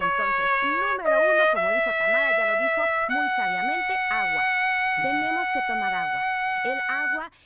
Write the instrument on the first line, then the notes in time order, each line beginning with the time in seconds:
trumpet
0.00 C#5
1.04 D#5
1.55 E5
3.09 F#5